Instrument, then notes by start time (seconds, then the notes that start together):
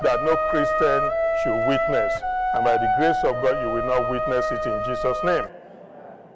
flute
0.00 D#5
1.09 E5
2.20 F#5
3.29 D#5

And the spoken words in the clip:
that no Christian should witness. And by the grace of God, you will not witness it in Jesus' name.